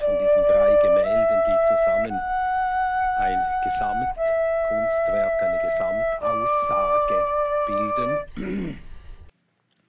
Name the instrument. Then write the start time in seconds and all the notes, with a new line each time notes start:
flute
0.00 D5
1.03 E5
2.07 F#5
4.16 E5
6.20 D5